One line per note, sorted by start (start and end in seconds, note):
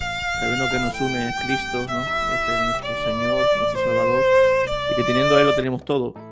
0.00 0.93 F5
0.93 1.87 G5
1.87 2.81 E5
2.82 3.74 D5
3.74 4.66 C5
4.66 5.60 D5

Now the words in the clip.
sabiendo que nos une Cristo, ¿no? Es el, nuestro Señor, nuestro Salvador, y que teniendo Él lo tenemos todo.